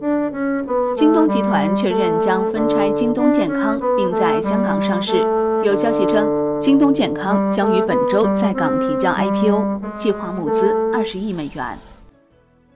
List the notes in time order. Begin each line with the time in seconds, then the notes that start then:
0.00 D4
0.31 C#4
0.67 B3
0.96 A3
1.26 G3
1.88 A3
2.54 D3
3.16 D4
3.46 C#4
3.80 B3
4.10 A3
4.43 G3
5.06 A3
5.68 D3
7.27 G3
7.60 A3
7.87 B3
8.21 G3
8.53 C4
9.15 G3
9.81 G#3
10.44 A3